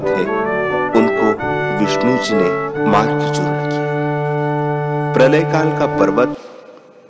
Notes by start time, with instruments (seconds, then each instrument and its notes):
0.00 tuba G3, trombone B3, horn D4, trumpet B4
0.21 trombone A3, horn E4, trumpet C#5
0.44 tuba F#3, horn F#4, trumpet D5
0.68 tuba B3, trombone D4
0.91 tuba G3, horn G4, trumpet E5
1.13 tuba A3, trombone C#4
1.37 tuba D3, trombone D4, horn F#4, trumpet F#5
1.81 tuba G3, horn B4, trumpet E5
2.28 tuba A3, trombone C#4, horn A4
2.73 tuba D3, trombone D4, trumpet F#5
5.92 tuba D4